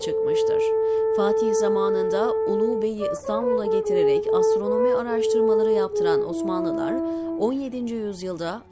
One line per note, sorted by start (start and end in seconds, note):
0.00 2.98 A4
2.98 3.19 D5
3.23 3.41 C#5
3.41 3.62 B4
3.63 3.83 A4
3.83 4.22 G#4
4.22 4.63 A4
4.63 5.04 B4
5.07 5.89 A4
5.89 6.26 G#4
6.26 7.50 E4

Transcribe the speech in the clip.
çıkmıştır. Fatih zamanında Ulu Bey'i İstanbul'a getirerek astronomi araştırmaları yaptıran Osmanlılar 17. yüzyılda